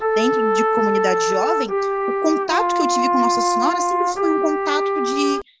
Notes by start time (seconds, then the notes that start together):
0.00 A4
1.67 G4
2.49 F4
4.16 G4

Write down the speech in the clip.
dentro de comunidade jovem, o contato que eu tive com Nossa Senhora sempre foi um contato de,